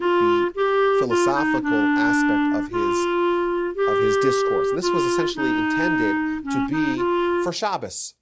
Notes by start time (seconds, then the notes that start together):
0.00 F4
0.55 G4
1.07 F4
1.33 D#4
1.61 D4
2.70 F4
3.74 G4
4.79 F4
5.34 D#4
6.42 C#4
6.69 D#4
6.96 F4